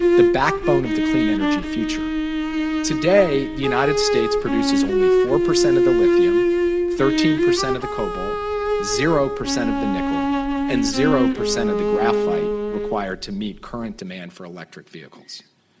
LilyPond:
\new Staff \with { instrumentName = "viola" } { \time 4/4 \tempo 4 = 148 f'4 g'8 f'8 dis'4. d'8 | dis'1~ | dis'4 gis'2 cis'4 | fis'4 f'2.~ |
f'4~ f'16 dis'4 f'8 g'8 gis'8.~ | gis'2.~ gis'16 cis'8.~ | cis'2. c'4 | gis1 | }